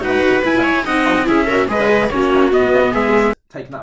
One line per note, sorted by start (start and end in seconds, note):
0.00 0.42 D#4
0.00 0.42 F#4
0.00 0.62 B4
0.00 0.44 F#5
0.43 0.85 E4
0.43 0.86 E4
0.43 0.86 G#5
0.62 0.83 C#5
0.85 1.28 C4
0.85 1.24 D#4
0.85 1.26 D#5
0.85 1.27 F#5
1.24 1.68 C#4
1.24 1.45 E4
1.24 1.46 G#4
1.24 1.69 E5
1.46 1.68 F#4
1.46 1.66 A#4
1.68 2.10 G#3
1.68 2.09 G#4
1.68 2.12 B4
1.68 2.09 D#5
2.09 2.52 A#3
2.09 2.51 C#4
2.09 2.91 F#4
2.09 2.51 C#5
2.51 3.33 B3
2.51 2.94 B3
2.51 2.94 D#5
2.91 3.33 G#3
2.91 3.33 G#4
2.91 3.33 E5